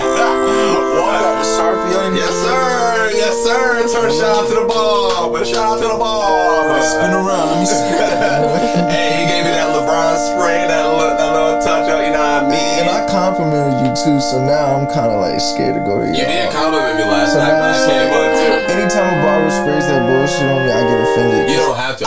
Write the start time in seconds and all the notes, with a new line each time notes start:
0.00 C4 E4 G4 C5
1.03 A3 A4
2.06 F3 F4
3.09 A#3 A#4 D5
5.16 A#2
6.19 D#3 D#4 G5
7.24 A#3 D4 F5
16.55 D#4 G5
17.06 D4
17.58 C4 C5
18.10 A#3
18.61 G#3 F4 G#5
19.14 G3
19.64 F3 C#5
20.69 D#3 G4 A#5
21.18 G#5
21.46 A#5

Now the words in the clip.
what? Got the sharpie on your Yes, sir. Yes, sir. Turn shout out to the bomb. But shout out to the bomb. Spin around. Let me see. hey, he gave me that LeBron spray, that little, that little touch up. You know what I mean? and I complimented you too, so now I'm kind of like scared to go to you y'all. did compliment me last So night now when I it's came like- up too. Anytime a barber sprays that bullshit on me, I get offended. You don't have to.